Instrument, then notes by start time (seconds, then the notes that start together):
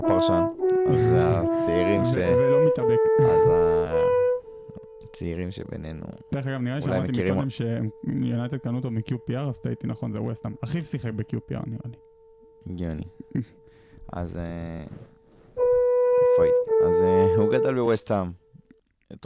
horn
0.02 E4
0.58 F#4
1.38 E4
2.23 B4
2.78 A4
3.89 B4
4.44 A4
15.56 B4
16.67 A4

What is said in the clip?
פרשן. אז הצעירים ש... ולא מתאבק. אז הצעירים שבינינו, דרך אגב, נראה לי שאמרתי מקודם שיונייטד קנו אותו מ-QPR, אז טעיתי נכון, זה ווסטהאם. אחיו שיחק ב-QPR נראה לי. הגיוני. אז אה, איפה הייתי? אז אה, הוא גדל בווסטהאם. את